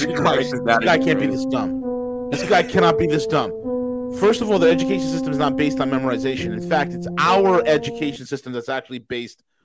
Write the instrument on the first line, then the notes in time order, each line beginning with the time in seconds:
tuba
0.00 B3
0.90 C4
1.81 B3
2.72 A3
3.63 B3
4.55 C4
6.38 F3
7.24 A#3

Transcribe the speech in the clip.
Jesus Christ. This guy can't be this dumb. This guy cannot be this dumb. First of all, the education system is not based on memorization. In fact, it's our education system that's actually based